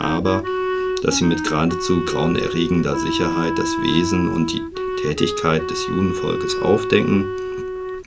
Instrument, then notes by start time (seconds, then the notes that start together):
clarinet
0.00 D#4
0.22 E4
0.42 F#4
1.03 C#4
1.20 D#4
1.66 F#4
2.89 E4
4.71 F#4
5.14 G#4
5.55 F#4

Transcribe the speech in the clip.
aber, dass sie mit geradezu grauenerregender Sicherheit das Wesen und die Tätigkeit des Judenvolkes aufdecken